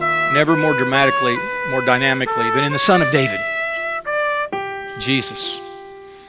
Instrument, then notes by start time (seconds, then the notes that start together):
trumpet
0.00 E5
0.47 B4
0.92 C#5
1.34 B4
2.26 A4
2.69 C#5
2.93 D5
3.14 E5
4.05 D5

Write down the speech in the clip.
never more dramatically, more dynamically than in the Son of David, Jesus.